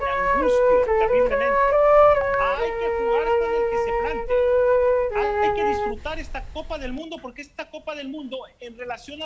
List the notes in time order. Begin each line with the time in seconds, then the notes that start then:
0.00 C#5
0.42 B4
0.86 A4
1.08 B4
1.30 C#5
1.72 D5
2.14 C#5
2.57 A#4
4.27 B4
5.10 G#4